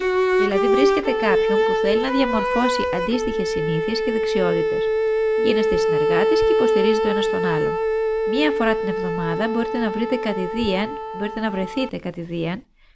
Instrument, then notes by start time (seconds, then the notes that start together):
violin
0.00 F#4
0.51 G4
1.03 A4
2.06 B4
3.12 A4